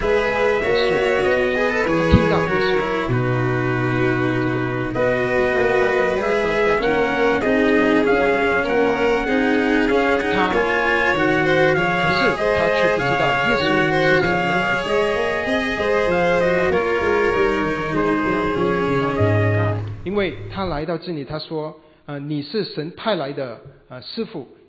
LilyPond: <<
  \new Staff \with { instrumentName = "trumpet" } { \time 4/4 \tempo 4 = 97 e''2 dis''4 cis''4~ | cis''4 b'2. | dis''2 e''4 fis''4 | dis''4 f''4 fis''2 |
f''8 fis''8 gis''4 fis''4 f''4 | dis''4 f''4 fis''4 f''4 | dis''2 f''8 dis''8 cis''4~ | cis''4 c''4 cis''4 dis''4 | }
  \new Staff \with { instrumentName = "violin" } { \time 4/4 b'4 cis''4. b'4. | ais'4 fis'2. | b'2. ais'4 | gis'2 ais'4 gis'4~ |
gis'4 cis''4. c''8 cis''4 | c''4 cis''4. c''8 cis''4~ | cis''4 dis''8 c''4. ais'4~ | ais'4 gis'2. | }
  \new Staff \with { instrumentName = "cello" } { \time 4/4 gis'4 fis'4. gis'16 a'16 gis'4 | fis'8 e'8 dis'2. | fis'2 gis'4 cis'4 | dis'4 cis'2 dis'4 |
cis'8 dis'8 f'4 fis'4 gis'4~ | gis'2 fis'4 gis'4~ | gis'2~ gis'8 fis'8 f'4 | dis'2 cis'2 | }
  \new Staff \with { instrumentName = "tuba" } { \time 4/4 gis4 ais4 b4 e4 | fis4 b,2. | b4 ais4 gis4 ais4 | c'4 cis'4 ais4 c'4 |
cis'4 ais4 dis4 f8 fis8 | gis4 cis4 dis4 f8 fis8 | gis8 ais8 c'8 gis8 f4 ais8 gis8 | g8 dis8 gis8 fis8 f8 cis8 gis,4 | }
>>